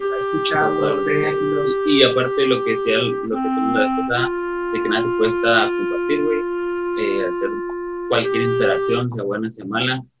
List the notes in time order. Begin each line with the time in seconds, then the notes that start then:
0.00 G4
3.31 C4
4.13 F4
8.21 G4